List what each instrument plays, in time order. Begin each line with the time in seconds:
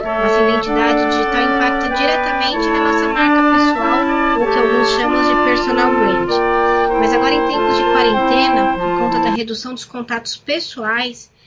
0.00 bassoon A3, clarinet A4, oboe C#5, flute E5
0.64 bassoon D4, oboe D5, flute F#5
1.26 bassoon C#4
1.88 bassoon B3, clarinet B4, flute G5
2.51 bassoon A3, clarinet E4, oboe C#5, flute A5
3.14 bassoon D4, clarinet D4, oboe D5
3.74 bassoon C#4, clarinet E4, oboe E5
4.07 oboe D5
4.38 bassoon A3, clarinet G4, oboe C#5
5.01 bassoon D4, clarinet F4, oboe D5
5.64 bassoon C4, oboe A4
6.26 bassoon A#3, oboe D5, flute G5
6.89 clarinet E4, oboe C5
7.51 bassoon A3, clarinet F4, flute A5
7.83 bassoon A#3
8.13 bassoon C4, clarinet E4, flute G5
8.75 bassoon F3, clarinet F4, flute A5
9.06 clarinet E4